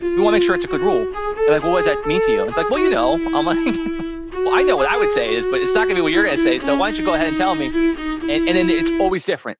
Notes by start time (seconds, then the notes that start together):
0.01 F4
0.67 F#4
1.13 G#4
1.36 A4
1.61 G#4
2.03 A4
2.51 G#4
2.74 F#4
2.94 E4
4.32 F#4
4.77 G#4
5.25 F#4
6.13 E4
6.26 D#4
6.35 E4
6.61 C#4
6.83 D#4
7.73 E4
7.97 D#4
8.20 E4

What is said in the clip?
We want to make sure it's a good rule. And like, well, what does that mean to you? And it's like, well, you know, I'm like, well, I know what I would say is, but it's not going to be what you're going to say. So why don't you go ahead and tell me? And, and then it's always different.